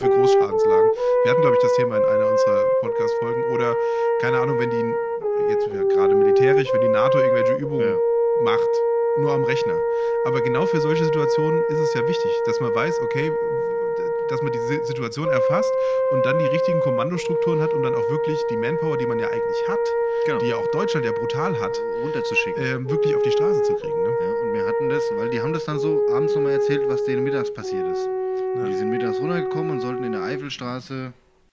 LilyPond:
\new Staff \with { instrumentName = "horn" } { \time 4/4 \tempo 4 = 63 g'8 a'8 b'4 c''4 ais'4~ | ais'4. gis'8 g'4 c''4 | ais'1~ | ais'1 |
c''2 ais'2~ | ais'1 | gis'4 ais'2 gis'4~ | gis'4 fis'2. | }